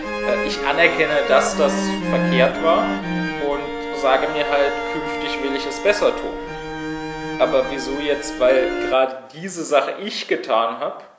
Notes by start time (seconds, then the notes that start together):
0.00 G#3 G#4 C5 G#5
0.51 C#4 C#5 F5
0.78 C4
1.03 A#3 A#4
1.28 G#3
1.51 G3 D#4 A#5
1.99 F3 C5 G#5
2.52 G#3 D4 A#4 F5
2.78 G3
3.01 F3 D#4 G5
3.29 D#3
3.49 A#3 D4 F5
6.46 D#3 D#4 G5
7.96 D#4
8.46 D4 F4 F5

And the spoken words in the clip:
Äh, ich anerkenne, dass das verkehrt war und sage mir halt, künftig will ich es besser tun. Aber wieso jetzt, weil gerade diese Sache ich getan habe,